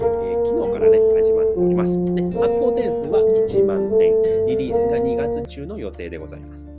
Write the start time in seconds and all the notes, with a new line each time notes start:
0.00 A#3
0.79 A3
1.55 F3
2.34 A#3
3.10 A3
3.53 G3
3.89 A3
4.69 A#3